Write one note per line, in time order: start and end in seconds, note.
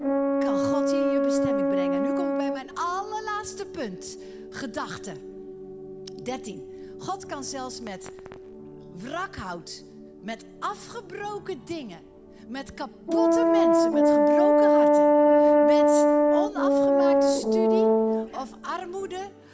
0.00 2.60 C#4
2.60 13.04 F#4
13.08 13.92 E4
13.92 16.53 D4
16.55 17.41 C#4
17.42 18.29 A3